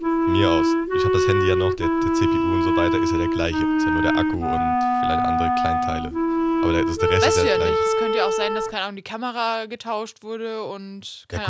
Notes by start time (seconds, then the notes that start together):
0.00 E4
0.87 F#4
1.79 E4
3.49 D#4
4.37 B3
6.11 E4
6.96 A4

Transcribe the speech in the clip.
mir aus. Ich habe das Handy ja noch, der, der CPU und so weiter ist ja der gleiche. Ist ja nur der Akku und vielleicht andere Kleinteile. Aber der, das, der Rest Weißt ist du ja ja gleich. nicht. Es könnte ja auch sein, dass, keine Ahnung, die Kamera getauscht wurde und keine ja